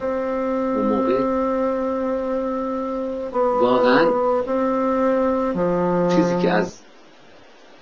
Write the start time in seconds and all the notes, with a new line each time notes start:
0.00 C4
3.31 B3
4.45 C4
5.54 F3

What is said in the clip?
اون موقع واقعا چیزی که از